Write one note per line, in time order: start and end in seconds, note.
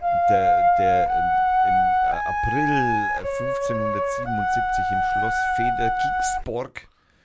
0.00 1.07 F5
1.07 2.12 F#5
2.12 3.19 G#5
3.22 4.25 C#5
4.25 6.39 F#5